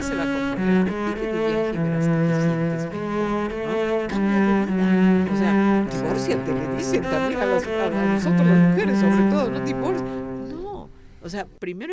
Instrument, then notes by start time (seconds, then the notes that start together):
cello
0.00 C#4
0.57 F#3
0.89 G#3
1.16 A3
1.74 E3
2.91 G#3
3.50 A3
4.11 G3
4.67 F#3
5.28 G3
5.85 C3
7.03 C4
7.32 B3
7.64 A3
7.91 G3
8.21 F3
8.81 G3
9.38 C3